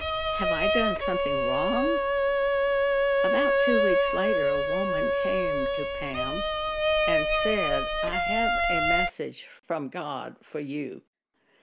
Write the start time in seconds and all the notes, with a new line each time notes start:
0.00 D#5
0.99 C#5
6.13 D#5
8.12 F5